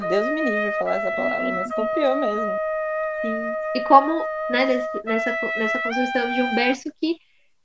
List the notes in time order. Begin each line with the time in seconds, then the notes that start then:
0.00 D#5
0.86 E5
1.69 D#5
5.06 E5
5.90 G5